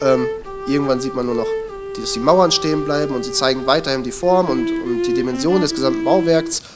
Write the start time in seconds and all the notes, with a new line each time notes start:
0.00 A4
0.44 G4
1.28 A4
1.68 G4
4.21 F4
4.42 E4
4.84 F4
5.29 C4
5.48 D4
5.68 E4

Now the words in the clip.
ähm, irgendwann sieht man nur noch, dass die Mauern stehen bleiben und sie zeigen weiterhin die Form und, und die Dimension des gesamten Bauwerks.